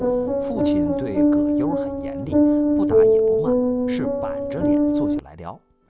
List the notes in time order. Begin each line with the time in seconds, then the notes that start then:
0.00 B3
0.26 C#4
0.57 D4
0.85 C#4
1.14 D4
1.69 C#4
2.31 D4
2.89 A3
3.45 B3
4.01 C#4
4.60 D4